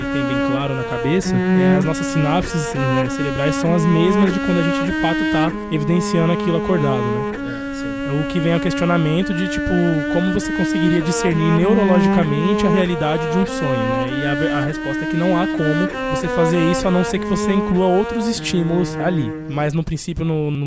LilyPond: \new Staff \with { instrumentName = "cello" } { \time 4/4 \tempo 4 = 98 cis'4 ais4 fis4 cis'4 | ais8 c'8 cis'4 gis4 cis'4 | dis'4 gis2. | cis'2. d'4~ |
d'4 dis'4 ais8 gis8 g4 | gis4 ais4 c'4 d'4 | dis'4. d'8 c'8 b8 c'8 ais8 | gis4 ais4 dis2 | }